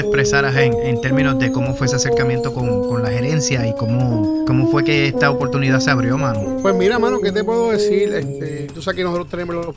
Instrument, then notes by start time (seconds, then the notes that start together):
tuba
0.00 G#3
0.55 A#3
1.08 C4
1.55 C#4
1.82 B3
2.05 A#3
2.62 B3
3.58 C#4
4.10 D#4
4.59 E4
5.13 B3
5.65 C4
6.17 C#4
6.43 C4
6.67 A#3
6.95 G#3
7.19 F#3
7.70 G#3
8.19 C#3